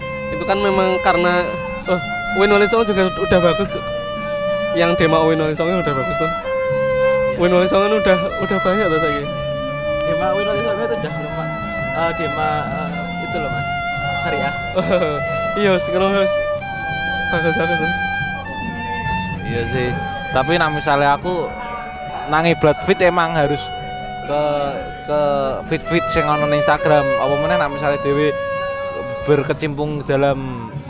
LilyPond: \new Staff \with { instrumentName = "violin" } { \time 4/4 \tempo 4 = 65 c''2 f''4 dis''4 | d''2 e''4 c''4 | d''4 e''4 d''2 | e''2 f''2 |
e''4 d''4 g''2 | a''4 g''2 fis''4~ | fis''1 | e''8 d''8 cis''8 d''8 cis''2 | }